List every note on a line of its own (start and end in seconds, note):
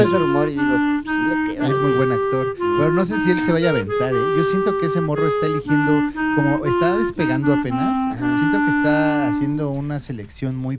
0.00 0.51 F4
0.53 1.03 D4
1.03 1.53 D#4
1.56 1.67 D4
1.67 2.56 G4
2.56 3.07 F4
3.07 3.58 D#4
3.58 3.84 A#4
3.86 4.08 G#4
4.08 5.10 G4
5.12 5.63 G#4
5.64 6.12 D4
6.12 6.61 D#4
6.61 7.12 F4
7.16 7.39 D#4
7.39 7.64 D4
7.66 8.17 C4
8.17 9.70 D4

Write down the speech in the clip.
ese rumor y digo, pues sí le queda. Es muy buen actor. Mm. Pero no sé si él se vaya a aventar, ¿eh? Yo siento que ese morro está eligiendo, como está despegando apenas, Ajá. siento que está haciendo una selección muy